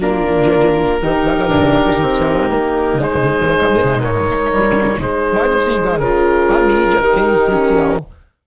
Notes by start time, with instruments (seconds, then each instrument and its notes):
0.00 bassoon A#3, viola D4, horn F4, oboe A#4
1.01 viola D#4, bassoon D#4, horn G4
1.48 bassoon D4
2.02 bassoon C4
2.49 bassoon A#3
2.99 bassoon G#3, horn G#4, oboe C5
3.99 horn A#4, oboe C#5
4.52 bassoon G3
4.98 bassoon G#3, horn G#4, oboe C5
5.99 bassoon C#3, viola F4, oboe A#4
7.00 bassoon D#3, viola D#4, horn G4
7.50 viola C#4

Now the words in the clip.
o, o dia a dia dos trampos da galera Sim. lá, que eu sou do Ceará, né? Não dá pra ver pela cabeça. mas assim, cara, a mídia é essencial